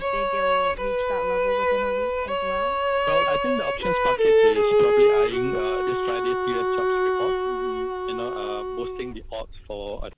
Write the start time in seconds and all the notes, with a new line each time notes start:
0.00 C#5
0.77 B4
2.27 C#5
3.81 B4
4.18 A4
4.55 G#4
5.32 F#4